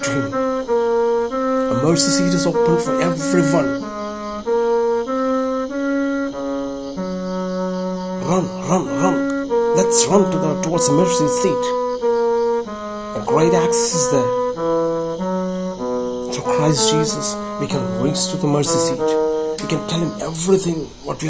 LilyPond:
\new Staff \with { instrumentName = "bassoon" } { \time 4/4 \tempo 4 = 95 cis'8 c'8 ais4 c'4 cis'4 | ais8 c'8 cis'4 gis4 ais4 | c'4 cis'4 cis4 fis4~ | fis2 cis'4 ais4 |
fis4 b2 ais4 | gis4 ais4 b4 e4 | fis4 b,4 b8 a8 gis4 | fis4. e8 dis4 gis4 | }